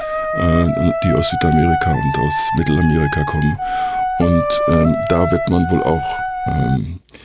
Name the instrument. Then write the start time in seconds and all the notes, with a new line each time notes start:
flute
0.00 D#5
0.65 E5
1.29 F#5
1.93 A5
2.58 G#5
3.56 F#5
4.20 D5
4.84 E5
5.50 F#5